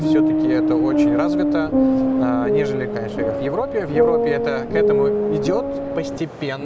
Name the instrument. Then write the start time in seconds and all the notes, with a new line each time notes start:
tuba
0.00 D#4
0.91 D4
1.71 C4
2.42 G#3
3.16 C#4
3.93 A#3
4.70 G#3
5.44 C#4